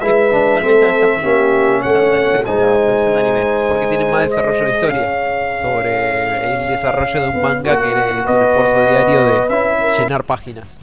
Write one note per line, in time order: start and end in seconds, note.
0.00 0.61 G#3
0.00 0.31 E4
0.00 0.61 B4
0.00 1.82 E5
0.31 0.61 D4
0.61 1.23 A3
0.61 1.21 C4
0.61 1.21 A4
1.21 1.84 A#3
1.21 2.44 C#4
1.21 1.81 G4
1.81 2.46 A3
1.81 2.42 C#5
1.81 2.43 F#5
2.45 4.88 G#3
2.45 4.27 D#4
2.45 4.89 C5
2.45 4.29 G#5
4.27 7.64 G#4
4.27 4.88 D#5
4.88 7.33 C#4
4.88 8.22 C#5
4.88 7.64 F5
7.33 7.64 B3
7.64 8.27 A#3
7.64 9.48 F#4
7.64 8.26 F#5
8.22 9.49 B3
8.22 9.76 B4
8.22 9.48 D#5
9.48 10.08 C#4
9.48 10.08 E4
9.48 10.08 E5
9.80 10.08 A#4